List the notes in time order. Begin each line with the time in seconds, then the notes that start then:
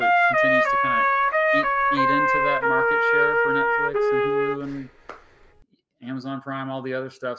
0.00 F5
0.33 D#5
0.64 C#5
1.31 D#5
1.62 C#5
1.96 C5
2.62 A#4
3.94 G#4